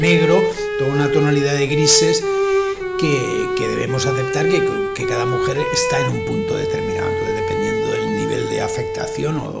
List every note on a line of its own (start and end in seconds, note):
0.00 0.53 A4
0.55 1.66 G#4
1.68 2.21 A4
2.21 2.76 G4
2.79 3.86 F#4
3.86 4.97 G4
5.00 5.55 F#4
5.55 6.11 B4
6.12 9.45 A4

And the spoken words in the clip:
negro, toda una tonalidad de grises que, debemos aceptar que, cada mujer está en un punto determinado, entonces dependiendo del nivel de afectación o,